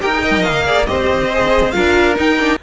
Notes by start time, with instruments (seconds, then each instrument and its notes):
0.00 cello D#4, viola G4, violin A#4 G5
0.13 viola G#4
0.22 viola A#4, violin D#5
0.42 cello A#3, violin F5
0.65 viola G#4, violin D5
0.85 cello C4, viola G4, violin C5 D#5
1.33 viola G#4
1.71 cello D4, viola F4, violin A#4 F5
2.15 viola D#4, cello D#4, violin G5
2.39 viola D4